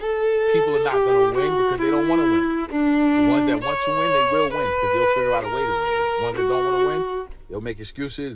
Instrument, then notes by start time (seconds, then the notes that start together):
violin
0.00 A4
0.91 G4
1.34 F#4
1.78 E4
2.70 D4
3.60 C#5
4.50 B4
5.43 A#4
6.36 F#4